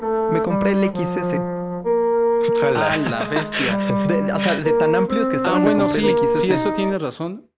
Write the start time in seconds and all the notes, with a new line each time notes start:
0.00 A3
0.47 G3
0.92 F3
1.83 A#3
2.75 G#3
3.67 G3
4.63 A#3
5.06 C4
5.50 D4
6.00 A#3
6.47 D#4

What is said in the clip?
Me compré el XS. Jala. Ah, la bestia. De- o sea, de tan amplios que Ah, estaban, me bueno, compré sí, el XS. sí, eso tiene razón.